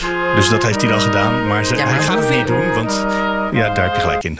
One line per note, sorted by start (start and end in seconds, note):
0.00 0.66 F3
0.00 0.68 F4
0.00 0.70 G#4
0.00 0.72 C5
0.68 1.40 G3
0.68 3.86 D#4
0.68 1.76 A#4
0.68 1.44 D#5
1.40 2.08 G#3
1.40 2.13 C5
1.76 2.11 G#4
2.08 2.43 D#3
2.08 2.47 G4
2.08 2.81 A#4
2.47 2.82 F3
2.47 2.84 G#4
2.81 3.52 G3
2.81 3.52 A#4
2.81 3.52 D#5
3.52 4.21 G#3
3.52 4.21 C5
3.52 4.21 F5
3.88 4.21 G#4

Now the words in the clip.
Dus dat heeft hij dan gedaan. Maar, ze, Ja, maar hij gaat het niet doen, want ja, daar heb je gelijk in.